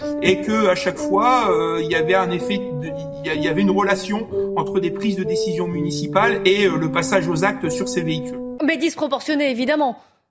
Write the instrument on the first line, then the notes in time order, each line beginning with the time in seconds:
tuba
0.00 D4
0.48 C#4
0.98 D4
1.44 A3
1.92 A#3
2.38 B3
2.85 C#4
3.34 D4
3.80 F#3
4.31 G3
5.23 A3
5.71 D3
6.20 G3
6.66 C4
7.63 B3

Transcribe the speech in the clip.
et que à chaque fois il y avait un effet, il y avait une relation entre des prises de décision municipales et le passage aux actes sur ces véhicules. Mais disproportionné évidemment.